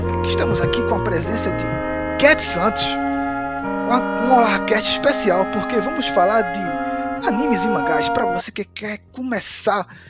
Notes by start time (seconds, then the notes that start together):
0.00 A#3 F4 A#4 C#5
1.22 C4 D#4 G#4 D#5
2.43 C#4 F5
3.62 G3 A#4 D#5
4.80 G#3 C4 G#4
6.00 C#4 F5
6.64 C4
7.21 A#3 A#4 F#5
7.83 F5